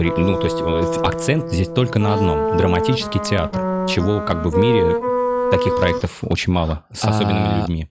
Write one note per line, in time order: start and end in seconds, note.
0.02 1.99 E3
1.99 2.99 A3
2.99 3.49 G#3
3.51 3.97 F#3
3.97 4.47 G#3
4.51 5.00 A#3
5.00 6.00 B3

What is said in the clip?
Ну, то есть э, акцент здесь только на одном. Драматический театр. Чего как бы в мире таких проектов очень мало, с особенными А, людьми.